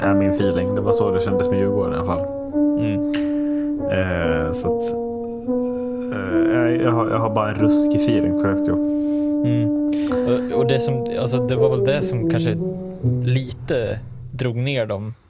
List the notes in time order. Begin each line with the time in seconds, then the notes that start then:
0.00 D4
0.39 B3
0.85 A#3
1.28 B3
2.10 C#4
2.52 D4
3.79 C#4
4.21 B3
4.62 A#3
5.46 B3
6.30 E4
7.14 C#4
7.58 D4
10.08 B3
10.50 A#3
11.31 B3
11.56 A3
11.75 G3
11.99 F#3
12.19 E3
12.58 F#3
13.03 B2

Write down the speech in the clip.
är min feeling. Det var så det kändes med Djurgården i alla fall. Mm. Eh, så att, eh, jag, har, jag har bara en ruskig feeling Skellefteå. Mm. Och, och det som, alltså det var väl det som kanske lite drog ner dem,